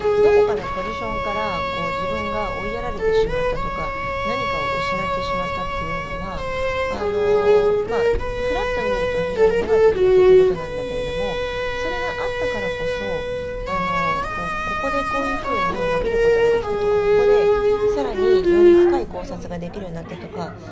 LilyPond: \new Staff \with { instrumentName = "viola" } { \time 4/4 \tempo 4 = 101 gis'4 cis''2.~ | cis''4 a'8 b'8 cis''2~ | cis''2~ cis''8. c''4 gis'16~ | gis'4~ gis'16 ais'8 b'2 a'16 |
ais'16 a'8 fis'4 b'2~ b'16~ | b'2. cis''4 | dis''2 cis''8 b'8 ais'4 | gis'2~ gis'8 fis'8 f'4 | }